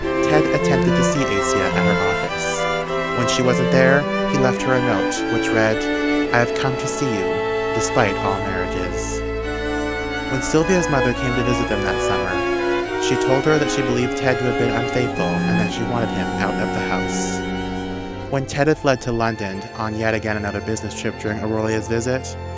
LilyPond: <<
  \new Staff \with { instrumentName = "violin" } { \time 4/4 \tempo 4 = 105 c''4. d''8 e''4 f''4 | g''8 f''8 e''4 d''2 | g''2 fis''4 e''4~ | e''1~ |
e''8 fis''2 gis''4 fis''8 | gis''2~ gis''8 fis''4.~ | fis''8 f''2 gis''4 fis''8~ | fis''1 | }
  \new Staff \with { instrumentName = "violin" } { \time 4/4 g'4 a'8 b'8 c''2 | d''4 c''2 b'4~ | b'4 a'2.~ | a'1~ |
a'2~ a'8 b'4 cis''8~ | cis''8 d''4 cis''8 b'8 ais'4 gis'8~ | gis'2.~ gis'8 ais'8~ | ais'1 | }
  \new Staff \with { instrumentName = "viola" } { \time 4/4 e'4 f'4 g'4 a'4 | g'2 a'4 g'4 | d'4 e'4 d'4 cis'4~ | cis'1~ |
cis'8 d'2. cis'8~ | cis'8 fis'4 f'4 fis'4 dis'8~ | dis'8 cis'2.~ cis'8~ | cis'1 | }
  \new Staff \with { instrumentName = "cello" } { \time 4/4 c'4 f4 c'4 f,8 a8 | b4 c'4 f4 g4 | b4 cis'4 d'4 a4~ | a1~ |
a8 d'4 cis'4 b4 ais8~ | ais8 b4 cis'4 dis'4 c'8~ | c'8 cis'2 f4 fis8~ | fis1 | }
>>